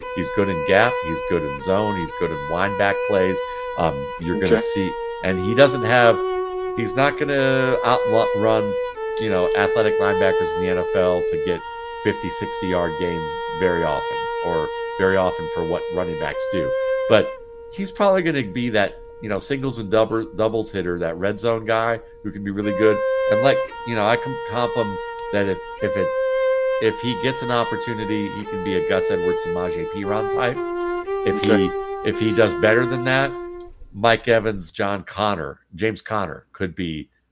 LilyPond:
\new Staff \with { instrumentName = "violin" } { \time 4/4 \tempo 4 = 57 b'4. ais'8 b'2 | ais'4 fis'2 b'4~ | b'8 a'2~ a'8 ais'4~ | ais'2.~ ais'8 c''8~ |
c''8 ais'2.~ ais'8~ | ais'4. c''4 ais'4.~ | ais'8 c''4 ais'4. a'4~ | a'8 g'8 f'8 g'4 f'4. | }